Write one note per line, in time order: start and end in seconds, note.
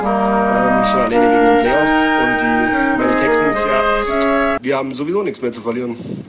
0.00 1.07 G3
0.00 1.08 A#3
0.00 1.10 D#4
0.00 0.56 A#4
0.56 1.09 D#5
1.10 1.64 A#3
1.10 1.65 D4
1.10 2.97 A#4
1.10 1.64 F5
1.64 2.71 D#4
1.64 3.52 D#4
1.64 2.97 G5
2.71 2.97 C#4
2.97 3.24 C4
2.97 3.54 G#4
2.97 4.04 D#5
3.25 3.52 A#3
3.52 4.05 G#3
3.52 4.58 G#4
3.52 4.05 C5
4.05 4.58 C#4
4.05 4.58 C#5
4.05 4.58 E5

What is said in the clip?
Ähm, schon alleine wegen den Playoffs. Und die, meine Texans, ja, wir haben sowieso nichts mehr zu verlieren